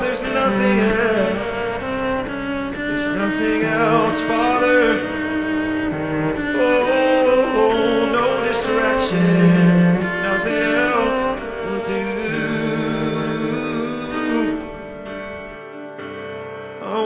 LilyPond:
\new Staff \with { instrumentName = "cello" } { \time 4/4 \tempo 4 = 132 ais8 a8 g4 a4 ais4 | c'4 cis'4 d'4 dis'4 | dis4 dis'4 d'4 dis'4~ | dis'4 dis4 d'4 dis'4 |
c'4 cis'4 ais4 c'4 | f2 f'4 d'4 | c'4 ais2 dis4~ | dis2. dis'4 | }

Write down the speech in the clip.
there's nothing else. There's nothing else, Father. Oh, no distraction. Nothing else will do. I